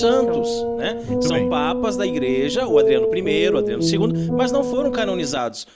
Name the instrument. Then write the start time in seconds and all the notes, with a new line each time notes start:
tuba
0.00 A#3
1.08 B3
2.67 A3
3.23 G#3
3.76 E3
4.28 B3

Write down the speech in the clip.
santos, né? Muito São bem. papas da igreja, o Adriano I, o Adriano II, mas não foram canonizados.